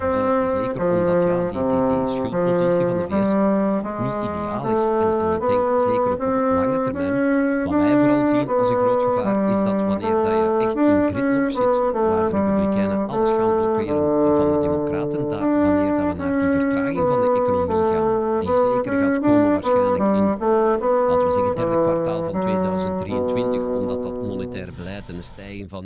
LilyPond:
\new Staff \with { instrumentName = "bassoon" } { \time 4/4 \tempo 4 = 78 c'4 f4 c4 f4 | g4 gis4 a4 b4 | c'4 cis'4 d'4 b4 | g4 a4 d'8 cis'8 b8 a8 |
g4 a4 d2 | d'4 cis'4 b4 a4 | b8 cis'8 d'8 b8 g8 a8 b4 | e4 fis4 b,2 | }